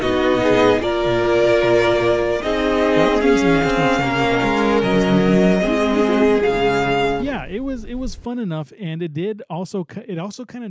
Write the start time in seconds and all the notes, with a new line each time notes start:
0.00 B3 D#4 F#4 D#5
0.43 G#4
0.79 A#3 F4 A#4 D5
2.41 C4 D#4 G#4 D#5
3.20 C#4 F5
3.63 C4
4.00 A#3 A#4
4.43 G#3
4.83 F#3 D#5
5.60 G#3 C4 G#4
6.41 C#3 G#3 F5